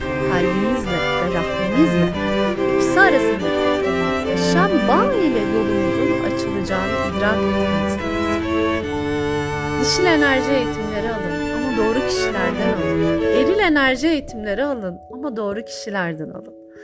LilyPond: <<
  \new Staff \with { instrumentName = "violin" } { \time 4/4 \tempo 4 = 141 c''2 f''4 dis''8 d''8 | dis''4 d''4 c''2 | d''4 e''4 d''2 | c''2.~ c''8. e''16~ |
e''8. d''2 e''4 cis''16~ | cis''8. fis''2.~ fis''16~ | fis''2~ fis''8 a''4.~ | a''8 fis''8 e''8 d''8 cis''8 d''8 cis''4 | }
  \new Staff \with { instrumentName = "violin" } { \time 4/4 g'2 d''4 c''4~ | c''4 b'4 g'4 a'4 | g'2 a'4 g'4~ | g'2.~ g'8. c''16~ |
c''8. b'2. a'16~ | a'1~ | a'1 | d''8 cis''8 b'8 a'8 gis'4 a'4 | }
  \new Staff \with { instrumentName = "viola" } { \time 4/4 dis'2 g'2 | gis'8 f'8 d'8 g'16 f'16 e'2 | d'4 c'2 b4 | e'2.~ e'8. g'16~ |
g'2~ g'8. e'4~ e'16~ | e'8. d'2.~ d'16~ | d'2.~ d'8 e'8 | fis'4 b4 e'2 | }
  \new Staff \with { instrumentName = "cello" } { \time 4/4 c4 c'4 b4 c'4 | f4 g4 c4 a4 | b4 c'4 f4 g4 | c2.~ c8. c'16~ |
c'8. g2 gis4 a16~ | a8. d2.~ d16~ | d2 d'4. cis'8 | b8 a8 gis8 fis8 e4 a4 | }
>>